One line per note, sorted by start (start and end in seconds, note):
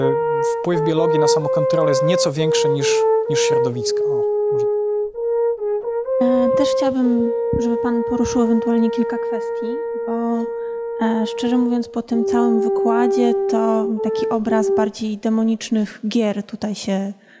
0.00 0.69 A#4
0.72 0.94 A4
0.94 1.40 A#4
1.40 2.33 C5
2.35 2.79 A#4
2.79 3.25 A4
3.25 3.71 A#4
3.72 5.12 G#4
5.14 5.58 A#4
5.58 5.81 G#4
5.83 6.04 A#4
6.04 6.97 C5
7.02 12.10 A#4
12.10 13.95 G4
13.95 14.42 A4
14.45 14.92 G4